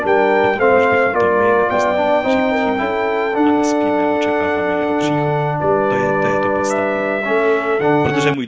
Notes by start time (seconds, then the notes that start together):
0.00 G3 D4 A#4
0.06 G5
0.57 A3 C4 C5 F5
1.12 A#3 F4 A#4 D5
1.69 B3 D5 G5
1.95 D4
2.23 C4 D#4 C5
2.51 A#4
2.76 C#4 E4 A4
3.33 D4 F#5
5.00 D3
5.60 G3 B4 D5
6.69 E5
7.24 A3 C#4 A4
7.79 D3 D4 F#5
8.10 C#4